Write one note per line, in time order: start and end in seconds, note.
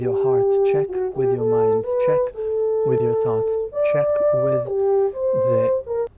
0.00 0.88 G4
0.88 1.12 F#4
1.14 1.37 G4
1.37 1.83 A4
1.83 2.30 B4
2.34 3.72 A4
3.72 4.66 D5
4.66 5.12 G4
5.13 5.83 C5
5.86 6.07 A#4